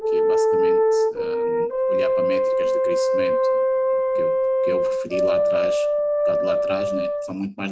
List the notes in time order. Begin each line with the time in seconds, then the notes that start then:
0.00 A4
1.15 A#4
1.70 C5
5.10 D5